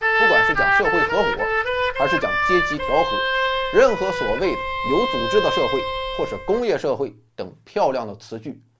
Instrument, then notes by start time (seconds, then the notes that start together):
oboe
0.01 A4
0.55 G4
0.83 A4
1.08 A#4
1.38 A4
1.65 B4
1.94 C5
2.21 D5
2.78 C5
3.86 B4
4.42 C5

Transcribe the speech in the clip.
不管是讲社会合伙，还是讲阶级调和，任何所谓的有组织的社会或是工业社会等漂亮的词句，